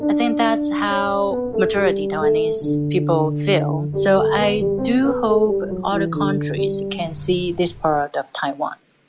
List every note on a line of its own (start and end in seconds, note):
0.00 0.87 D4
0.87 1.30 C#4
1.30 1.52 B3
1.52 1.74 A3
1.76 2.19 G3
2.19 2.61 A3
2.61 3.92 D3
3.93 4.15 G3
4.16 4.36 A3
4.36 4.58 B3
4.60 4.78 G3
4.78 4.99 C4
5.04 5.26 B3
5.26 5.47 A3
5.47 5.69 G3
5.69 5.91 F#3
5.91 6.13 E3
6.13 6.56 D3
6.56 7.00 G3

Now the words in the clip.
I think that's how majority Taiwanese people feel. So I do hope other countries can see this part of Taiwan